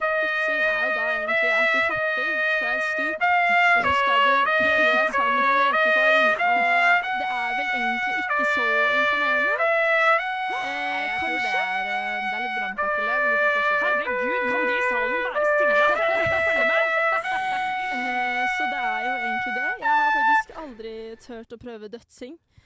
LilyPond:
\new Staff \with { instrumentName = "trumpet" } { \time 4/4 \tempo 4 = 94 dis''2 e''4 dis''4~ | dis''4 f''4 cis''4 dis''4 | cis''4 dis''4 f''4 fis''4~ | fis''4 d''2 e''4 |
fis''1 | d''2 b'2 | d''4 e''2 fis''4~ | fis''2. a''4 | }